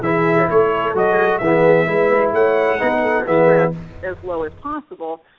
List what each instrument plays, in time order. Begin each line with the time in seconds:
0.00 tuba E3, trombone E4, horn G#4, trumpet E5
0.49 tuba A3, horn A4, trumpet C#5
0.94 tuba F#3, trombone F#4, trumpet D#5
1.38 tuba E3, trombone B3, horn G#4, trumpet E5
1.86 tuba G#3, trombone E4, horn B4
2.32 tuba A3, horn C#5, trumpet F#5
2.78 tuba B3, trombone D#4, horn B4
3.02 horn A4
3.26 tuba E3, trombone B3, horn G#4, trumpet E5